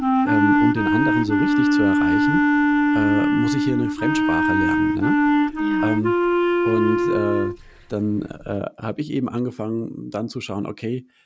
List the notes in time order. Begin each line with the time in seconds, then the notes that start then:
0.00 C4
0.25 D4
0.74 D#4
1.27 D4
3.97 D#4
4.98 D4
5.52 D#4
6.01 F4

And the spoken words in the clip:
ähm, um den anderen so richtig zu erreichen, äh, muss ich hier eine Fremdsprache lernen. Ne? Ja. Ähm, und äh, dann äh, habe ich eben angefangen, dann zu schauen, okay,